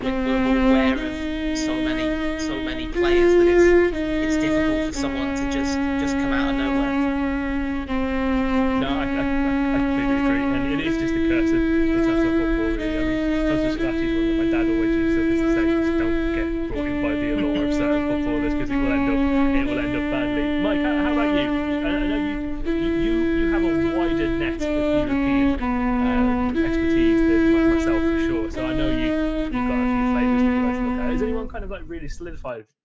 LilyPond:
\new Staff \with { instrumentName = "viola" } { \time 4/4 \tempo 4 = 61 c'4 dis'2 f'4 | dis'4 cis'2. | c'4 cis'2 e'4~ | e'4 dis'4 e'2~ |
e'4 d'2 cis'4 | d'2. e'4~ | e'4 d'8 cis'8 b4 e'4~ | e'4 dis'4 b2 | }